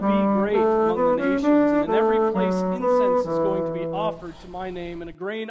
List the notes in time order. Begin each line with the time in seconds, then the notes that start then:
0.00 G3
0.52 A3
0.94 B3
1.17 C#4
1.41 D4
1.86 A3
2.33 F#3
2.79 B3
3.23 E3